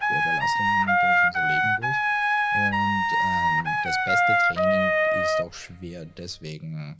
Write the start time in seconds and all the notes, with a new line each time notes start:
0.00 G#5
0.40 A#5
0.86 F5
1.33 F#5
1.81 G#5
2.71 A#5
3.64 G#5
3.85 F#5
4.08 F5
4.56 D#5